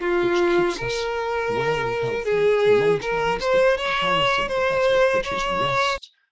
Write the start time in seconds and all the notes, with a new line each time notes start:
0.00 F4
0.77 A#4
2.24 G#4
3.01 A#4
3.40 C5
3.77 C#5
4.48 C5
5.24 C#5